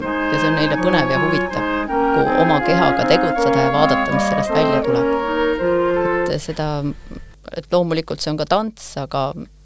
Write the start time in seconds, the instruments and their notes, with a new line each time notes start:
0.00 bassoon G#3, clarinet D#4, oboe C5, flute G#5
0.76 bassoon F3, oboe C#5
1.11 bassoon F#3, clarinet F4
1.49 bassoon G#3, clarinet D#4, oboe C5
1.86 bassoon A#3, clarinet C#4, oboe A#4, flute G5
2.24 bassoon C4, clarinet D#4, oboe G#4
2.59 bassoon C#4, clarinet F4, flute F5
2.97 bassoon C4, clarinet D#4
3.34 bassoon A#3, clarinet C#4, oboe C#5
3.70 bassoon G#3, clarinet C4
4.08 bassoon G3, clarinet A#3, flute D#5
4.45 bassoon A3, clarinet C4, oboe C5
4.81 bassoon A#3, clarinet C#4, oboe A#4, flute C#5
5.22 clarinet D#4
5.57 bassoon F3, clarinet F4, flute C5
5.94 oboe A4